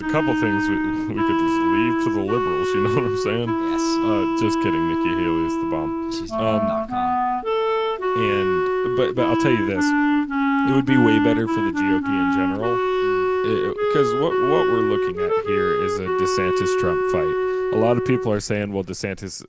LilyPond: \new Staff \with { instrumentName = "clarinet" } { \time 4/4 \tempo 4 = 105 dis'2 e'2 | fis'2 e'2~ | e'2. a4 | b4 a'4 fis'2 |
e'4 d'4 cis'4 d'4 | e'8 d'8 cis'4 fis'2 | gis'4 fis'4. gis'16 a'16 gis'4 | fis'1 | }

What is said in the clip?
a couple things we we could just leave to the liberals. You know what I'm saying? yes, Uh, just kidding. Nikki Haley is the bomb. she's the um, bomb dot com. and but but I'll tell you this, it would be way better for the GOP in general, hmm. because what what we're looking at here is a DeSantis Trump fight. A lot of people are saying, well, DeSantis